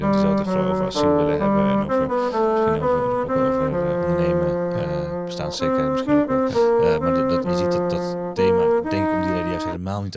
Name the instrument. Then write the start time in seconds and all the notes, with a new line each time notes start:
bassoon
0.01 G3
0.45 F#3
0.93 D3
1.38 G3
1.88 C4
2.07 B3
2.31 A3
2.79 B3
3.27 C4
3.70 F3
5.58 C4
6.05 D4
6.27 C4
6.53 A#3
6.99 C4
7.43 F3
8.36 A#3
8.83 D#4